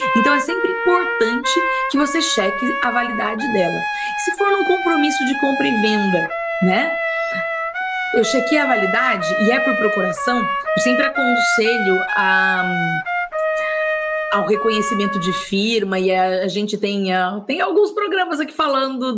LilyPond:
\new Staff \with { instrumentName = "trumpet" } { \time 4/4 \tempo 4 = 124 c''4 ais'2 c''4 | cis''2. gis''4~ | gis''4 g''2 gis''4~ | gis''4 e''2. |
fis''4 e''2 dis''4~ | dis''4 cis''4 dis''4 f''4 | fis''4 gis''4 fis''4 f''8 dis''8~ | dis''2 cis''2 | }